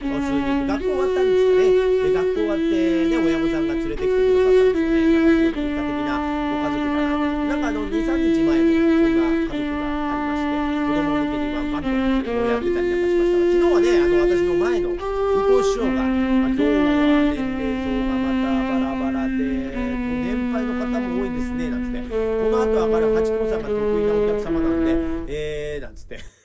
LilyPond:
\new Staff \with { instrumentName = "viola" } { \time 4/4 \tempo 4 = 76 cis'4 fis'2 e'4~ | e'4 fis'4 e'4 d'4~ | d'2 e'2 | d'2. c'8 ais8 |
f'2. g'4 | c'4 d'4 c'2~ | c'4 b2. | a2 gis4 e4 | }